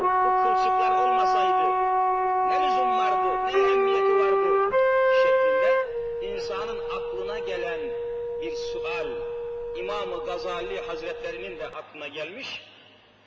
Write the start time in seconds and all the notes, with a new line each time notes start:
0.00 F#4
3.52 G4
4.71 C5
5.86 A#4